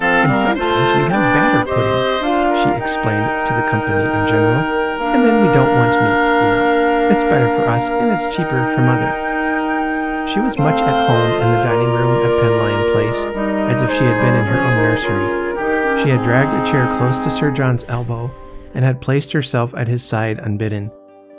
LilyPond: <<
  \new Staff \with { instrumentName = "flute" } { \time 4/4 \tempo 4 = 108 f''4 a''4 g''4 dis''4 | f''4 g''2.~ | g''4 f''2.~ | f''2. g''4~ |
g''2. f''4 | dis''8 f''8 d''2. | dis''4 c''4 cis''8 c''8 ais'4~ | ais'4 gis'2. | }
  \new Staff \with { instrumentName = "oboe" } { \time 4/4 a'8 ais'8 c''4 d''4 c''4~ | c''8 ais'2.~ ais'8~ | ais'1~ | ais'1~ |
ais'2. c''4~ | c''4 ais'2.~ | ais'4 gis'2. | g'4 dis'2. | }
  \new Staff \with { instrumentName = "clarinet" } { \time 4/4 c'4 f'4 d'4 g'4 | f'4 dis'2.~ | dis'4 d'2.~ | d'2. dis'4~ |
dis'2. c'4 | f'1 | dis'2 cis'8 dis'8 f'4 | dis'8 cis'8 c'2. | }
  \new Staff \with { instrumentName = "bassoon" } { \time 4/4 f8 g8 a4 b4 c'4 | d'4 dis'2 dis4~ | dis4 ais2.~ | ais2. dis'4~ |
dis'2. a4~ | a4 ais2~ ais8 gis8 | g4 gis8 g8 f8 dis8 cis4 | dis4 gis,2. | }
>>